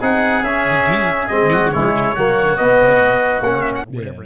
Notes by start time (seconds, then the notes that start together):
0.00 C4 D#4 G#4 F#5
0.42 C#4 E5
1.27 G#3 C4 D#5
1.52 F#4
1.71 C#3 G#3 E4 C#5
2.14 F#3 A#3 F#4
2.56 B3 D#5
3.40 A#3 C#4 F#5
3.61 E5
3.75 F#5